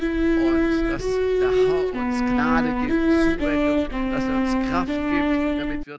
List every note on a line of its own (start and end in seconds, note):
0.00 0.97 E4
0.99 1.93 F#4
1.93 2.89 B3
2.89 3.37 E4
3.39 3.88 D4
3.91 4.87 C4
4.87 5.83 D4